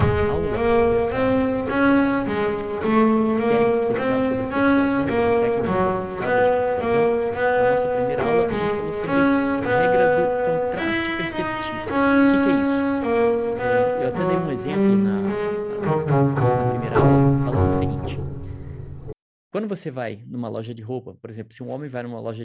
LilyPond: \new Staff \with { instrumentName = "double bass" } { \time 4/4 \tempo 4 = 106 gis4 ais4 c'4 cis'4 | gis4 a4 ais4 c'4 | cis'4 ais4 fis4 b4 | ais4 b4. ais8 gis4 |
cis'4 b2 e'4 | dis'4 cis'2 ais4 | b4 fis4 g4 gis4 | dis8 cis8 b,4 cis4 fis,4 | }